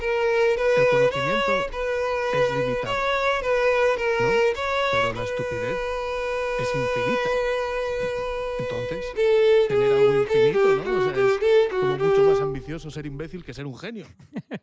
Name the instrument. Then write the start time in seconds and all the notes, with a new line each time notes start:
violin
0.00 A#4
0.57 B4
1.11 C#5
1.72 B4
2.85 C#5
3.42 B4
3.97 A#4
4.55 C#5
5.14 B4
9.16 A4
9.69 G#4
10.28 A4
10.53 G4
10.85 F#4
11.14 G4
11.41 A4
11.71 F#4
11.98 G4